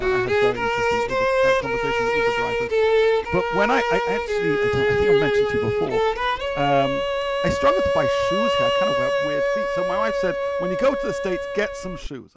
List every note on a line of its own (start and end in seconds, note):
0.00 0.27 F#4
0.27 0.54 G#4
0.55 1.08 A#4
1.08 1.62 C5
1.62 2.69 A#4
2.69 3.23 A4
3.24 4.27 A#4
4.27 5.88 G#4
5.90 6.16 A4
6.16 6.39 B4
6.39 12.01 C#5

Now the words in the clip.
I had very interesting Uber uh, conversations with Uber drivers, but when I, I actually, I I think I've mentioned to you before. Um, I struggle to buy shoes here. I kind of have weird feet. So my wife said, when you go to the States, get some shoes.